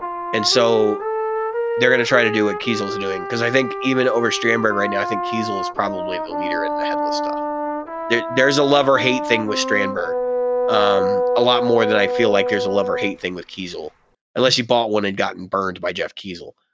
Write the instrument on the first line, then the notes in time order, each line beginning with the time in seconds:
trombone
0.00 F4
0.51 G4
1.00 A4
1.53 A#4
2.09 G#4
2.62 G4
4.69 F4
5.79 D#4
6.29 D4
7.86 E4
8.93 D4
9.44 C4
9.99 B3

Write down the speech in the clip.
and so they're going to try to do what Kiesel's doing because I think even over Strandberg right now, I think Kiesel is probably the leader in the headless stuff. There, there's a love or hate thing with Strandberg, um, a lot more than I feel like there's a love or hate thing with Kiesel, unless you bought one and gotten burned by Jeff Kiesel,